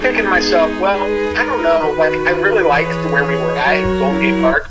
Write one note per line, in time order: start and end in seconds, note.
0.00 1.79 G#3
0.00 0.92 B3
0.00 0.91 D#4
0.00 0.89 G#4
0.91 1.83 D#4
0.91 1.36 G#4
0.91 2.70 B4
1.36 1.80 A#4
1.80 2.69 D#3
1.80 2.71 F#4
1.80 3.61 B4
2.69 3.60 E3
2.69 3.62 G#4
2.69 4.52 C#5
3.64 4.54 F#3
3.64 4.09 F#4
3.64 4.54 A#4
4.09 4.54 E4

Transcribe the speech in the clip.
thinking to myself, well, I don't know. Like I really like where we were at in Golden Gate Park